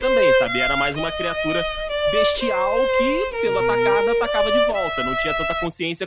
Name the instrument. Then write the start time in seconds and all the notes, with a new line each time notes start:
violin
0.01 C5
0.45 F5
0.95 D#5
1.89 D5
2.39 C5
3.31 A#4
4.23 D5
4.74 E5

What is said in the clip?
também, sabe? Era mais uma criatura bestial que, sendo atacada, atacava de volta. Não tinha tanta consciência